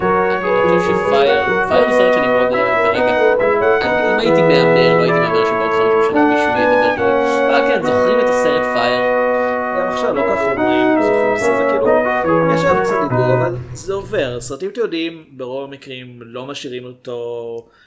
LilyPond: <<
  \new Staff \with { instrumentName = "trumpet" } { \time 4/4 \tempo 4 = 142 cis''2. fis''4 | dis''2 e''4 fis''4 | e''8 fis''4. e''2 | d''8 cis''2 fis''4 gis''8~ |
gis''8 fis''2 dis''4.~ | dis''1 | e''4 fis''4 e''2 | dis''4 cis''2 b'4 | }
  \new Staff \with { instrumentName = "horn" } { \time 4/4 ais'4 b'4 ais'8 b'8 cis''8 ais'8 | b'2~ b'8 ais'8 b'4~ | b'8 cis''8 b'8 a'8 gis'2~ | gis'8 a'2. b'8~ |
b'8 cis''2 b'4.~ | b'2. cis''8 b'8 | ais'8 gis'8 fis'4 b'4 cis''4~ | cis''8 b'4. ais'4 fis'4 | }
  \new Staff \with { instrumentName = "trombone" } { \time 4/4 fis'4 gis'2 fis'4~ | fis'2 e'4 dis'4 | e'4 dis'4 b2 | e'2~ e'8 d'4.~ |
d'8 cis'2 fis'4.~ | fis'1 | e'4 dis'2 cis'4 | dis'8 fis'8 gis'8 cis'8 fis'8 e'8 dis'4 | }
  \new Staff \with { instrumentName = "tuba" } { \time 4/4 fis4. f8 fis8 gis8 ais8 fis8 | b2 cis'4 b8 a8 | gis8 a8 b4 e2~ | e8 a2 d'4 b8~ |
b8 ais2 b4.~ | b1 | cis'4 dis'4 gis4 ais4 | b4 e4 fis4 b,4 | }
>>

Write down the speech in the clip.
אני לא חושב שפייר, פייר זה סרט שאני מאוד נהנה ממנו כרגע. אני, אם הייתי מהמר, לא הייתי מהמר שבעוד 50 שנה מישהו ידבר כזה, אה כן, זוכרים את הסרט פייר? גם עכשיו לא ככה אומרים זוכרים את הסרט, זה כאילו, יש עליו קצת דיבור, אבל זה עובר. סרטים תיעודיים ברוב המקרים לא משאירים אותו